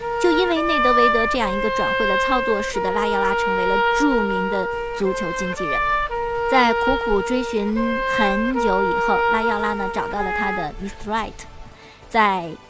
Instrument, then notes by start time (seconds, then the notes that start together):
oboe
0.00 A#4
0.55 D5
1.39 C5
2.73 A#4
5.03 C5
5.56 D5
6.09 A#4
7.75 C5
8.54 A#4
10.16 G#4